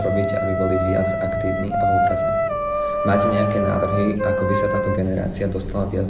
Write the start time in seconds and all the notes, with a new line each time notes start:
0.00 E5
1.69 F5
2.09 E5
2.48 D5
4.18 C5